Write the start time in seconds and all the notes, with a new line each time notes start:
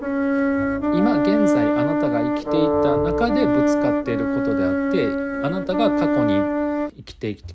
0.00 C#4
0.80 D4
2.44 D3
3.26 D4
4.04 C#4
5.71 D4